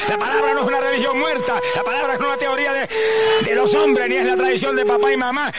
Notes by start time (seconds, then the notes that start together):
0.00 G#4
0.30 A4
0.58 B4
2.90 A4
3.45 G#4
4.02 F#4
4.62 G#4